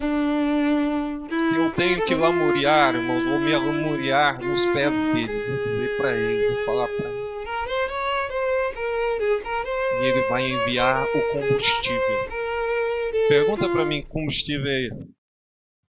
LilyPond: \new Staff \with { instrumentName = "violin" } { \time 4/4 \tempo 4 = 137 d'2. e'4 | f'8 a'16 c'16 f'4 e'2~ | e'2 f'4 dis'4 | gis'1~ |
gis'4 ais'8 c''8 cis''4 c''4 | ais'4 gis'8 ais'8 c''2 | cis''8 c''8 ais'4 gis'8 ais'8 c''4 | ais'2 a'4 f'4 | }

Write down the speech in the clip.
Se eu tenho que lamuriar, irmãos, vou me lamuriar nos pés dele, vou dizer para ele, vou falar para ele. E ele vai enviar o combustível. Pergunta para mim, combustível é esse?